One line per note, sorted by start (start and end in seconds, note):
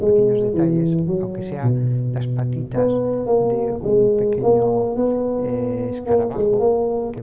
0.00 0.53 G#3
0.53 1.06 E3
1.06 1.62 F#3
1.62 2.73 B2
2.74 3.26 B3
3.26 3.81 A#3
3.83 4.39 G#3
4.42 4.95 A#3
4.95 6.06 B3
6.06 6.34 A#3
6.36 6.59 G#3
6.59 7.15 A#3